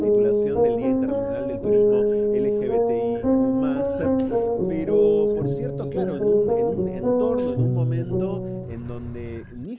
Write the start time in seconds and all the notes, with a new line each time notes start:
0.00 G#3
0.55 A#3
0.81 C4
1.07 C#4
1.62 G#3
2.68 A#3
3.23 C4
3.75 C#4
4.02 C4
4.30 A#3
4.59 F#3
4.86 G#3
5.40 C#3
5.94 F#3
6.19 G#3
6.47 A#3
6.76 F#3
7.02 B3
7.56 B2
8.11 F#3